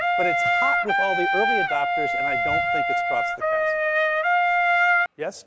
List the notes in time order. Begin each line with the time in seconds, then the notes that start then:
0.00 F5
0.88 G5
1.67 F5
3.40 D#5
4.23 F5